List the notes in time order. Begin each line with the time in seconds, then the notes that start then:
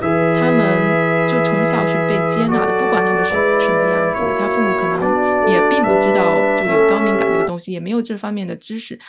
0.00 E3 G#4 B4 E5
2.47 F#3 F#4 A4 D5
3.31 G#3 E4 B4
4.14 A#3 C#5
4.20 F#4
5.00 B3 D4 D5
5.41 A3
5.83 G3 B4 E5
6.64 A3 C#4 A4
7.09 G4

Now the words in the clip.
他们就从小是被接纳的，不管他们是什么样子，他父母可能也并不知道就有高敏感这个东西，也没有这方面的知识。